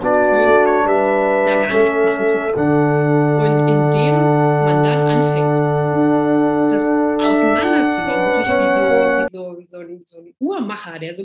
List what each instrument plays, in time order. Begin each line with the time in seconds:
0.00 tuba B3, trombone D4, horn F#4, trumpet D5
0.44 tuba A3
0.66 trumpet C#5
0.85 tuba G3, horn B4, trumpet E5
1.67 tuba A3, trombone C#4, horn A4
2.55 tuba D3, trombone D4, trumpet F#5
5.92 tuba D4
7.22 trumpet E5
7.62 trumpet F#5
8.03 tuba C#4, horn B4
8.45 tuba B3, trombone C#4, horn C#5
8.87 tuba A#3